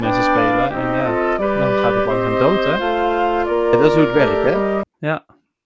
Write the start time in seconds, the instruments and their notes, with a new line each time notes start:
0.00 bassoon B3, clarinet D4, oboe D5, flute G5
0.36 flute F5
0.68 bassoon C4, clarinet D#4, oboe G4, flute D#5
1.04 clarinet F4, oboe A4
1.37 bassoon G3, clarinet G4, oboe B4, flute D5
2.07 bassoon C4, oboe C5, flute D#5
2.77 bassoon A3, clarinet F4, flute F5
3.45 bassoon A#3, oboe A#4, flute D5
4.14 bassoon A3, clarinet G4
4.49 bassoon G3, flute D#5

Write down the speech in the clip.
mensen spelen. En ja, dan gaat het langzaam dood, hè? Dat is hoe het werkt, hè? Ja,